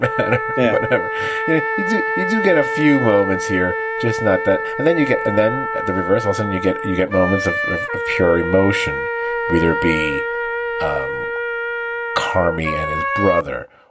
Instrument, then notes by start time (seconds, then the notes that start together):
trumpet
0.01 A4
7.11 D5
7.88 A#4
12.64 C#5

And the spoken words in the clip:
matter. Yeah. Whatever. You, know, you do you do get a few moments here, just not that. And then you get, and then at the reverse, all of a sudden you get you get moments of of, of pure emotion, whether it be um, Carmy and his brother,